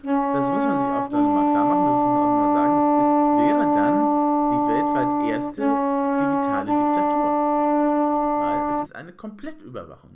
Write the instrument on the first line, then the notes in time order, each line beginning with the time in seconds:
saxophone
0.00 C#4
1.08 D4
5.54 C#4
6.64 D4